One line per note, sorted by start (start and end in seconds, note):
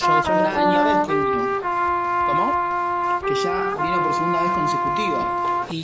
0.01 0.25 F4
0.25 0.52 D#4
0.54 1.07 D4
1.07 1.61 G4
1.62 3.22 F4
3.22 3.76 G4
3.78 5.67 F4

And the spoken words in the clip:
shows Ya por la año. segunda vez que vino. ¿Cómo? Que ya vino por segunda vez consecutiva. Y